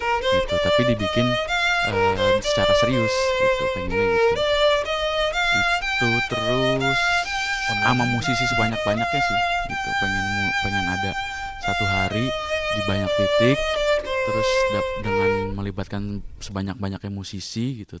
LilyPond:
\new Staff \with { instrumentName = "violin" } { \time 4/4 \tempo 4 = 124 ais'8 c''8 d''4 dis''4 f''4 | ais'8 c''8 d''4 c''2 | ais'4 d''4 dis''4 f''4 | g''4 dis''4 f''4 g''4~ |
g''4 f''4 dis''8 f''4. | g''1 | f''4 dis''2 d''4 | dis''8 d''8 c''2 ais'4 | }